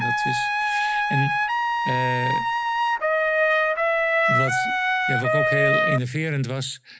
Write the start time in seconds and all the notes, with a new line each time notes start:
0.00 G#5
1.48 A#5
3.00 D#5
3.76 E5
4.47 F#5
5.23 D#5